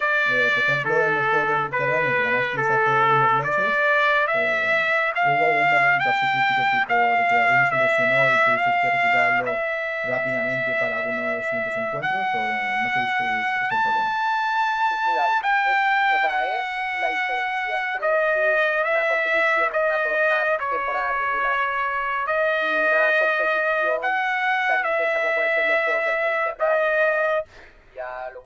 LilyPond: \new Staff \with { instrumentName = "trumpet" } { \time 4/4 \tempo 4 = 70 d''4 a'4 b'4 a'4 | d''4 e''4 f''4 g''4 | f''4 e''4 f''4 e''4~ | e''2 fis''2 |
a''2 g''4 fis''4~ | fis''4 dis''4 e''4 dis''4 | cis''2 dis''2 | fis''4 e''2 dis''4 | }